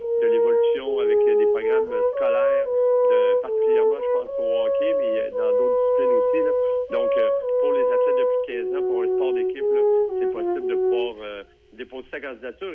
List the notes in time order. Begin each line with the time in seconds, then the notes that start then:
0.00 A#4
0.83 G#4
1.60 A4
1.87 B4
2.12 C#5
2.65 B4
3.44 A4
3.98 B4
4.26 C#5
5.31 B4
6.88 C#5
7.41 B4
8.49 F#4
9.56 G#4
10.08 F#4
10.35 F4
10.59 F#4